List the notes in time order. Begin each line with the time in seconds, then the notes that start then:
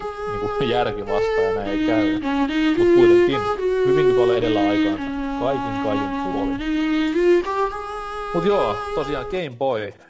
0.00 G#4
1.07 A4
1.66 D#4
2.21 C#4
2.48 D#4
2.75 F4
3.31 G#4
3.58 F#4
4.40 D#4
4.97 C#4
6.59 D#4
7.14 F4
7.45 G4
7.70 G#4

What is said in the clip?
niin kuin, järki vastaan ja näin ei käynyt. Mutta kuitenkin hyvinkin paljon edellä aikaansa, kaikin kaikin puolin. Mutta joo, tosiaan Game Boy